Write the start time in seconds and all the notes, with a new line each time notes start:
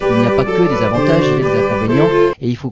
0.00 G3 G4 B4 D5
0.46 F#3 A4
0.70 B4
0.93 D3 G4 C5
1.17 F#4
1.39 G3 G4 B4
1.87 A3 E4 A4 C5
2.10 F4